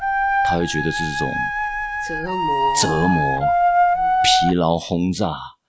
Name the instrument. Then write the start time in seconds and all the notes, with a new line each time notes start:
flute
0.00 G5
0.58 G#5
2.26 A#5
2.82 G#5
3.39 F5
3.95 F#5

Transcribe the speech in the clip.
他会觉得这是种折磨，折磨、疲劳轰炸，